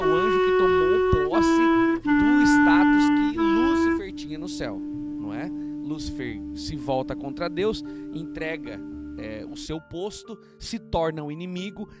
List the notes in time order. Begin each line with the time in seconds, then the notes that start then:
0.00 F#4
1.30 E4
2.05 D4
3.34 E4
4.00 D4